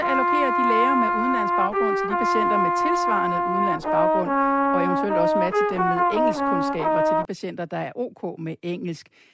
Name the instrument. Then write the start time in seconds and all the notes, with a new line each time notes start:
trombone
0.01 F4
1.72 G4
2.10 F4
3.85 D#4
4.25 C#4
5.08 D#4
5.51 G#4
5.77 F#4
5.97 F4
6.15 D#4
6.35 C#4
6.82 D#4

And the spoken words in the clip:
allokere de læger med udenlands baggrund til de patienter med tilsvarende udenlands baggrund, og eventuelt også matche dem med engelskkundskaber til de patienter, der er ok med engelsk.